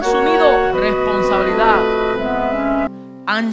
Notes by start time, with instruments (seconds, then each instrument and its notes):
0.00 bassoon A#3, clarinet F#4, oboe C#5, flute F#5
0.70 bassoon B3, oboe B4, flute D#5
1.47 bassoon A3
2.17 bassoon G#3, clarinet B3, flute E5
2.52 clarinet C#4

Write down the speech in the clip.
asumido responsabilidad. Han